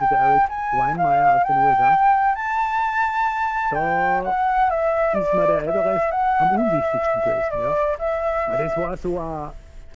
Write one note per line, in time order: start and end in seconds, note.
0.00 0.47 G5
0.48 0.95 G#5
0.97 1.43 F5
1.43 2.35 G5
2.35 3.74 A5
3.74 4.21 G5
4.23 4.70 F#5
4.70 5.14 E5
5.14 5.61 D5
5.65 6.11 E5
6.11 6.56 F#5
6.56 7.50 E5
7.50 7.97 D5
7.98 8.92 E5